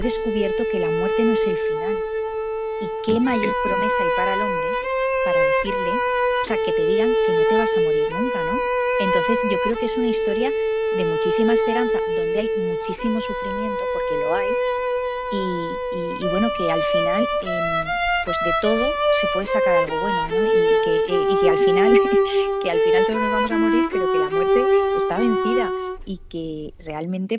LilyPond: \new Staff \with { instrumentName = "violin" } { \time 4/4 \tempo 4 = 74 a'1 | b'2 c''4 b'4 | a'2 b'2 | a'1 |
b'1 | d''4. e''8 f''8 e''8 d''4 | c''8 ais'8 a'4 g'2 | a'8 b'8 e'8 fis'8 g'4 fis'4 | }